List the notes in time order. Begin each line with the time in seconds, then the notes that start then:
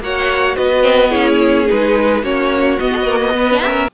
0.00 A#3 F#4 C#5 F#5
0.56 B3 B4 D#5
1.10 C#4 E4 G#4 C#5
1.66 G#3 D#4 B4
2.22 A#3 C#4 F#4 C#5
2.79 B3 D#5
3.07 A#3
3.31 B3 B4
3.61 C#4 A#4 E5